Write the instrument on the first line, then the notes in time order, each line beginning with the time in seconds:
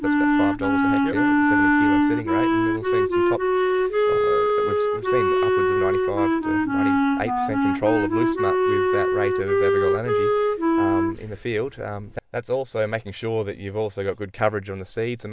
clarinet
0.00 D4
0.58 C#4
1.11 D4
2.23 E4
2.81 F#4
3.08 F4
3.36 F#4
3.89 G#4
5.02 F#4
6.13 E4
6.40 D#4
6.65 C#4
7.23 B3
7.49 C#4
7.82 D#4
8.08 E4
8.34 F#4
9.44 G4
10.04 G#4
10.57 E4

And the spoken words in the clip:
That's about five dollars a hectare, at the 70 kilo setting rate, and we're seeing some top oh, uh, we've we've seen upwards of 95 to 98 percent control of loose smut with that rate of EverGol Energy um, in the field. Um, that's also making sure that you've also got good coverage on the seeds and